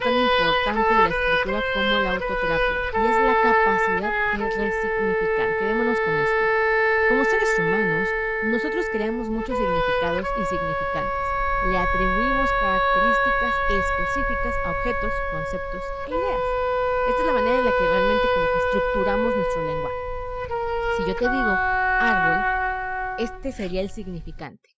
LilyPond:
\new Staff \with { instrumentName = "oboe" } { \time 4/4 \tempo 4 = 82 b'4 a'8 b'8 c''4 b'4 | a'4. gis'8 a'2~ | a'1~ | a'4 b'4 cis''2~ |
cis''1~ | cis''2 b'2~ | b'1 | ais'4 fis'2. | }